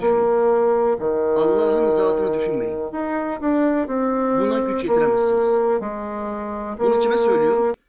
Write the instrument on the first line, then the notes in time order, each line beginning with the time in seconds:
bassoon
0.00 A#3
0.99 D#3
2.92 D#4
3.40 D4
3.87 C4
4.87 A#3
5.80 G#3
6.77 A#3